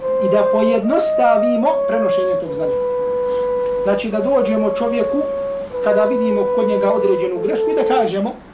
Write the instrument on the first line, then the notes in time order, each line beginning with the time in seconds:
horn
0.00 C5
0.81 D#5
1.61 C#5
2.45 B4
4.09 C#5
5.70 B4
7.33 A4